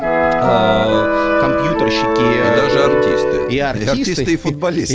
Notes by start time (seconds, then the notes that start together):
0.00 E3 B3 G#4 E5
0.42 F#3 A#4
0.86 G#3 E4 B4 D5
1.74 A3 A4 C#5
2.64 D3 F#4 B4